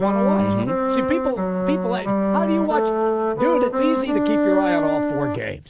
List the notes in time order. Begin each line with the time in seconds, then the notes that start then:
0.00 G3
0.66 C4
1.36 F#3
2.04 G3
2.68 A3
3.36 B3
3.71 C4
4.05 D4